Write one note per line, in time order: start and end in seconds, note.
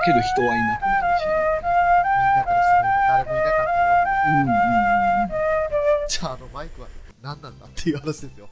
0.00 0.19 F5
0.19 0.37 F#5
0.37 0.78 G#5
0.81 1.01 G5
1.01 1.19 F5
1.19 1.60 D#5
1.62 2.03 F5
2.03 2.44 G5
2.45 2.82 F5
2.82 3.23 G5
3.26 3.66 D#5
3.66 4.04 F5
4.04 4.45 G5
4.46 5.27 F5
5.29 5.70 D#5
5.70 6.11 D5